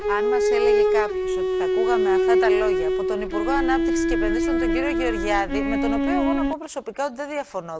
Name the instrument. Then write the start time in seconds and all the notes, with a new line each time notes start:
viola
0.00 G#4
1.09 F#4
3.30 E4
5.47 C#4